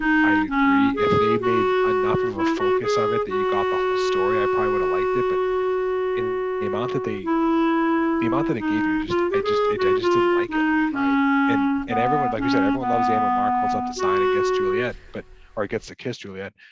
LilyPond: \new Staff \with { instrumentName = "clarinet" } { \time 4/4 \tempo 4 = 129 dis'4 cis'4 gis'4 fis'4~ | fis'4 e'8 fis'8 gis'4 fis'4~ | fis'1~ | fis'2.~ fis'8 e'8~ |
e'2~ e'8 dis'4 f'8 | g'16 gis'8. fis'8 f'4 dis'4 cis'8~ | cis'4. b4 cis'4 b8~ | b2 fis'2 | }